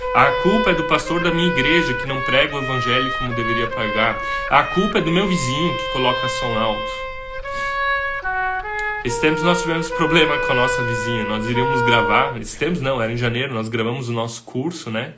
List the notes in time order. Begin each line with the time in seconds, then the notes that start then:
0.00 B4
1.05 C5
1.25 B4
2.07 C#5
2.49 D#5
3.30 C#5
3.69 C5
4.09 C#5
4.53 D#5
4.96 C5
7.43 C#5
8.22 F#4
8.63 G#4
9.07 A#4
9.90 B4
11.53 A#4